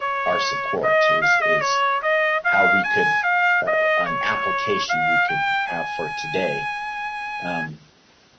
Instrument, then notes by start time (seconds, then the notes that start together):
trumpet
0.00 C#5
0.82 D#5
1.21 F5
1.41 D#5
1.61 C#5
2.02 D#5
2.43 F5
2.83 G#5
3.23 F5
3.66 D#5
4.05 C#5
4.88 F5
5.28 G5
5.66 G#5